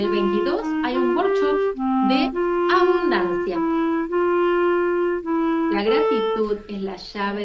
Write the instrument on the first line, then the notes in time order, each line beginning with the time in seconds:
clarinet
0.00 F4
0.58 D#4
0.91 F4
1.19 G4
1.74 C4
2.32 F4
3.51 E4
4.08 F4
5.22 E4
5.84 A4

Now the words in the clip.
el 22, hay un workshop de abundancia. La gratitud es la llave